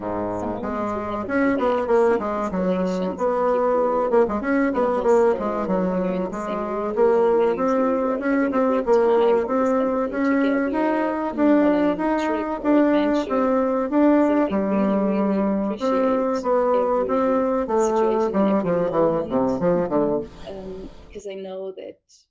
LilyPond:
\new Staff \with { instrumentName = "bassoon" } { \time 4/4 \tempo 4 = 95 gis,4 gis4 cis'8 b8 ais8 gis8 | fis4 b4. ais16 gis16 cis'8 b8 | ais8 gis8 fis4 gis4 ais4 | c'4 cis'8 c'8 ais4 c'4 |
cis'4 dis'4 d'4 dis'4 | d'4 c'4 d'4 g4~ | g4 c'4 b4 c'4 | a4 g8 f8 e8 c8 f8 d8 | }